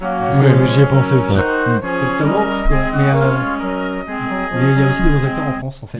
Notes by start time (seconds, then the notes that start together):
0.00 F#3 A#3 C#4 F#4
0.45 F3 G#3 G#4
0.90 F#3 C#4 A#4
1.33 D#3 D#4 F#4 C5
1.80 F3 C#4 G#4 C#5
2.21 G3 A#4 D#5
2.67 G#3 C4 G#4
2.92 F#4
3.11 A#3 C#4 C#5
3.18 F4
3.41 G#3
3.58 F#3 A#4 D#5
4.06 G#3 C4 G#4
4.29 F#3
4.50 F3 C#4
4.75 F#3
4.98 G#3
5.20 C4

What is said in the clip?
Parce, Ouais, que, j'y ai pensé aussi. Ouais. Mm, parce que Tom Hanks, quoi. Mais euh, mais il y a aussi des bons acteurs en France, en fait.